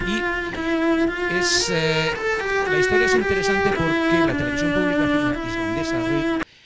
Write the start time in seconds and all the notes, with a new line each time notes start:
0.00 F4
0.55 E4
1.08 F4
1.60 A#4
2.15 A4
2.40 G4
2.66 F#4
3.20 G4
3.75 E4
4.30 D4
5.34 E4